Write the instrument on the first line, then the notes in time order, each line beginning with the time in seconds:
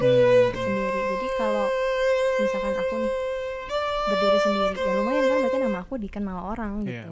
violin
0.00 B4
0.54 C5
3.69 D5
4.75 C5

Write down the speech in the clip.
Hmm. sendiri. Jadi kalau misalkan aku nih berdiri sendiri ya lumayan kan? Berarti nama aku dikenal orang iya, gitu.